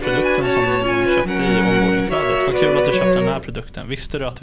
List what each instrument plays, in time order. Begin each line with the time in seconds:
0.00 cello D4, viola F#4, violin B4 F#5
0.24 violin G#5
0.41 cello C#4, violin C#5 A5
0.64 cello B3
0.80 cello C#4, viola F4, violin G#5
1.06 violin B4
1.24 cello F#3, viola C#4, violin A#4 F#5
2.08 cello A#3, viola F#4, violin C#5 E5
2.51 cello B3, violin B4 D5
2.91 cello F#3, violin C#5
3.17 violin A#4